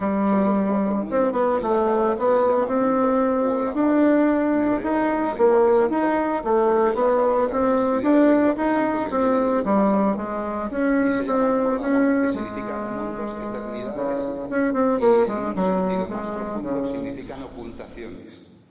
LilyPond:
\new Staff \with { instrumentName = "bassoon" } { \time 4/4 \tempo 4 = 112 g2 c'8 b8 a4 | b4 c'2 d'4~ | d'4 dis'4 ais4 dis'4 | a4 b4 c'4 d'4 |
dis'4 c'4 g4 gis4 | cis'4 c'4 cis'4 gis4~ | gis2 cis4 cis'8 c'8 | ais8 gis8 fis4 gis4 cis4 | }